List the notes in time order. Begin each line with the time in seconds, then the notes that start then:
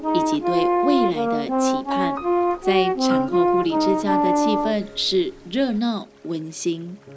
0.00 D#4
0.39 F4
1.11 A#3
1.47 C4
1.82 C#4
2.19 F4
2.61 F#4
2.95 C4
3.29 F4
3.67 D#4
4.03 D4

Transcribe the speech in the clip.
以及对未来的期盼，在产后护理之家的气氛是热闹温馨，